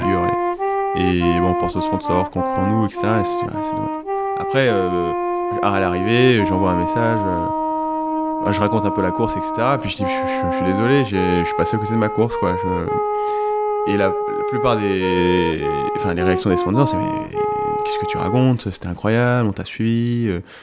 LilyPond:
\new Staff \with { instrumentName = "saxophone" } { \time 4/4 \tempo 4 = 104 f'4 g'4 f'4 dis'8 d'8 | c'4 f'4 dis'4 g'4 | f'2. dis'4~ | dis'1~ |
dis'4~ dis'16 c'2 gis'8.~ | gis'4~ gis'16 ais'4 gis'4.~ gis'16~ | gis'2 ais'4 gis'4 | fis'8 f'8 dis'4 gis'2 | }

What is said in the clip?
figure. Et, et bon, on pense aux sponsors, qu'on croit en nous, etc. Et c'est ouais, c'est dommage. Après, euh, à l'arrivée, j'envoie un message. euh, je raconte un peu la course, etc. Puis je dis, je, suis désolé, je suis passé à côté de ma course, quoi. Et la, plupart des, enfin, les réactions des sponsors, c'est mais qu'est-ce que tu racontes? C'était incroyable, on t'a suivi, euh,